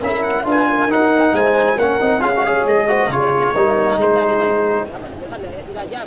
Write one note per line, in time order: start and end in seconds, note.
0.00 0.44 C#4
0.00 0.44 E4
0.00 0.44 A#4
0.00 0.22 E5
0.22 0.44 F#5
0.44 0.86 D4
0.44 0.88 F4
0.44 0.68 B4
0.50 0.91 G#5
0.69 1.34 A#4
0.86 1.31 D#4
0.86 1.78 D#4
0.86 1.35 F#5
1.33 1.77 G#3
1.33 1.78 C5
1.33 1.78 G#5
1.77 1.99 A#3
1.77 2.00 C#4
1.77 2.21 A#4
1.77 2.21 F#5
2.00 2.22 C4
2.00 2.20 D#4
2.20 2.65 C#4
2.20 2.31 F4
2.20 2.42 G#4
2.20 2.65 F5
2.35 2.45 F#4
2.42 2.87 G#4
2.42 2.86 C#5
2.65 3.08 G#3
2.65 3.11 D#5
2.87 3.09 F#4
2.87 3.10 C5
3.08 3.52 C#3
3.08 3.55 F4
3.08 3.55 G#4
3.08 3.99 C#5
3.54 3.96 G3
3.54 4.89 D#4
3.54 3.98 A#4
3.96 4.84 G#3
3.96 4.86 G#4
3.96 4.89 C5